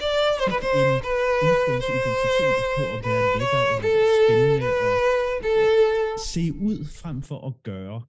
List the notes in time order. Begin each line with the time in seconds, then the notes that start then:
0.00 D5
0.39 C5
0.50 B4
0.61 C5
1.03 B4
1.79 C5
3.03 B4
3.39 C#5
3.82 A4
4.59 B4
5.42 A4